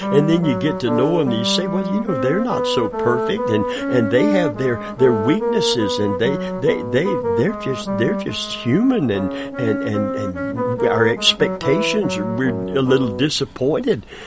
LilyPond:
\new Staff \with { instrumentName = "bassoon" } { \time 4/4 \tempo 4 = 145 g4 fis4 d4 g4~ | g4 c'4 b4 a4 | b4 cis'4 d'4 gis4 | a4 ais4 b4 fis4 |
b,4 b8 ais8 gis4 g4 | gis2 cis4 cis'4 | c'4 cis'8 b8 ais4 gis8 fis8 | e4 fis4 fis,4 b,4 | }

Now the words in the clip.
And then you get to know them and you say, well, you know, they're not so perfect and, and they have their, their weaknesses and they, they, they, they're just, they're just human and, and, and, and our expectations, we're a little disappointed